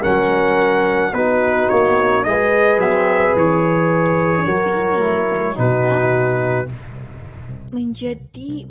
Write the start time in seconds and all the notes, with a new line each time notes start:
0.00 F#3 C#4 A#4 F#5
1.12 B3 D#4 F#4 B4
1.69 A#3 C#5
2.23 G#3 G#4 B4 D#5
2.77 F#3 E5
3.35 E3 C#5
4.46 F#3 F#4 A#4
5.00 E4
5.55 B2 D#4 F#4 B4